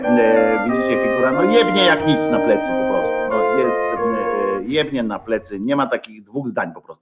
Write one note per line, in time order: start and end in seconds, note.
0.00 0.66 B3
0.00 0.68 D4
0.00 0.66 D5
0.00 0.35 G5
0.35 0.68 F5
0.67 1.33 C4
0.67 1.33 G4
0.67 1.64 C5
0.67 1.32 D#5
1.32 1.98 D4
1.32 1.99 F4
1.32 1.98 F5
1.64 2.63 A#4
1.99 3.31 D#4
1.99 2.32 D#4
1.99 3.31 G5
2.33 2.64 D4
2.64 2.97 C4
2.64 3.96 C5
2.99 3.31 A#3
3.31 3.97 A3
3.31 4.62 F4
3.31 3.63 F5
3.63 3.96 D#5
3.96 4.64 A#3
3.96 4.64 A#4
3.96 4.62 C#5